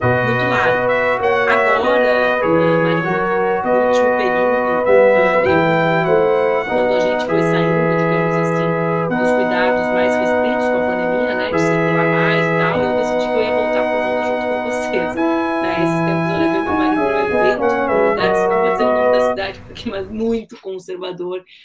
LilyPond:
<<
  \new Staff \with { instrumentName = "trumpet" } { \time 4/4 \tempo 4 = 99 dis''4. e''8 fis''8 e''8 dis''4 | cis''2 dis''2 | e''4 g''4 fis''2 | e''2. fis''4~ |
fis''2. e''4~ | e''4 fis''2.~ | fis''4 gis''2.~ | gis''4 fis''8 e''8 dis''8 e''8 dis''4 | }
  \new Staff \with { instrumentName = "horn" } { \time 4/4 b'2 cis''4 b'4~ | b'4 ais'4 b'2~ | b'2 c''4 b'4~ | b'1~ |
b'1~ | b'1~ | b'1 | e''8 dis''8 cis''8 b'8 ais'4 b'4 | }
  \new Staff \with { instrumentName = "trombone" } { \time 4/4 fis'1 | gis'4 fis'2. | b4 e'2 dis'4 | gis'2. dis'4~ |
dis'2. gis'4~ | gis'4 dis'2.~ | dis'4 e'2~ e'8 fis'8 | gis'4 cis'4 fis'2 | }
  \new Staff \with { instrumentName = "tuba" } { \time 4/4 b,4 b4 ais4 b4 | e4 fis4 b2 | g8 fis8 e4 a4 b4 | e2. b4~ |
b2. e4~ | e4 b2.~ | b4 e'4 e4 e'8 dis'8 | cis'8 b8 ais8 gis8 fis4 b4 | }
>>